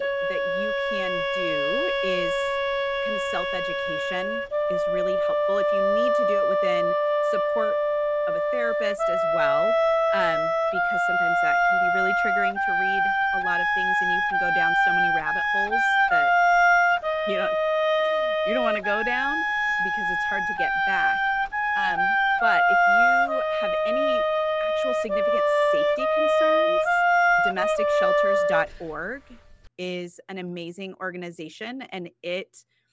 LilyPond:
\new Staff \with { instrumentName = "clarinet" } { \time 4/4 \tempo 4 = 67 cis''1~ | cis''4 d''2.~ | d''2 e''2 | f''2 g''4 gis''4 |
g''4 gis''8 g''8 f''4 dis''4~ | dis''4 gis''2 g''4 | gis''8 g''8 f''4 dis''2 | d''4 dis''4 f''8. dis''16 d''4 | }